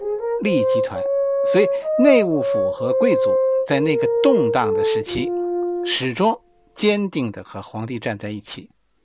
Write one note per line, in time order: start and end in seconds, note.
0.00 0.19 G#4
0.19 0.42 A#4
0.44 0.90 C5
0.92 1.82 C#5
1.82 2.28 D#5
2.30 2.76 C#5
2.77 3.69 C5
3.69 4.60 A#4
4.60 5.06 A4
5.06 5.99 F4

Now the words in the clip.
利益集团，所以内务府和贵族在那个动荡的时期，始终坚定的和皇帝站在一起。